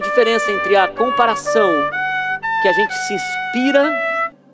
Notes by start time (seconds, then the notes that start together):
0.00 D5
0.96 C#5
1.45 D5
1.91 F#5
2.41 A5
2.89 F#5
3.82 E5